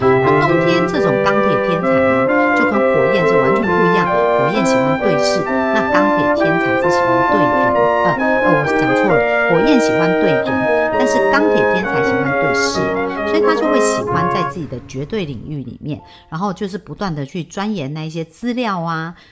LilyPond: <<
  \new Staff \with { instrumentName = "trumpet" } { \time 4/4 \tempo 4 = 132 e''2 d''2 | e''4 f''4 e''2 | a''4 g''2. | a''2 g''4 a''4~ |
a''4 ais''4 gis''4 g''4 | f''4 g''2 gis''4 | ais''4 gis''4 fis''4 f''4 | dis''8 f''16 fis''16 dis''8 cis''8 dis''4 cis''4 | }
  \new Staff \with { instrumentName = "horn" } { \time 4/4 g'4 c''4 b'2 | c''4. b'8 c''4. ais'8 | a'4 d''4 c''4 d''4 | e''4 d''4. c''4. |
d''2 c''4 ais'8 c''8 | d''4 dis''2. | cis''4 c''4 ais'4 gis'4 | ais'4 gis'2. | }
  \new Staff \with { instrumentName = "trombone" } { \time 4/4 e'8 f'8 g'2.~ | g'4 f'4 g'4 c'4 | f'2 e'4 g'4~ | g'4 f'4 g'4 f'4~ |
f'2 dis'8 f'8 g'8 gis'8 | ais'2. dis'4~ | dis'2 cis'2~ | cis'4. c'16 ais16 c'4 f'4 | }
  \new Staff \with { instrumentName = "tuba" } { \time 4/4 c8 d8 e8 f8 g2 | c'4 d'4 c'8 ais8 a8 g8 | f4 ais4 c'4 b4 | c'4 d'4 e'4 f'8 e'8 |
d'8 c'8 ais4 c'8 d'8 dis'4 | ais4 dis'4. cis'8 c'8 ais8 | gis8 g8 gis4 ais8 c'8 cis'4 | fis4 gis2 cis4 | }
>>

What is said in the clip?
那冬天这种钢铁天才呢，就跟火焰是完全不一样。火焰喜欢对事，那钢铁天才是喜欢对人。呃呃，我讲错了，火焰喜欢对人，但是钢铁天才喜欢对事哦，所以他就会喜欢在自己的绝对领域里面，然后就是不断的去钻研那一些资料啊。